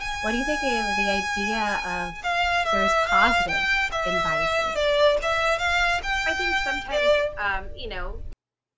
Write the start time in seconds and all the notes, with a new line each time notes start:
0.00 G#5
2.23 F5
2.65 E5
3.06 F5
3.47 G5
3.91 E5
4.75 D5
5.22 E5
5.58 F5
6.03 G5
6.90 D5